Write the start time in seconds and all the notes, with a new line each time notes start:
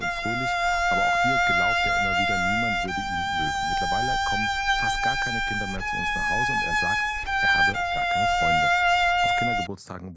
0.00 F5
2.87 G5
5.80 G#5
7.25 G5
7.73 F5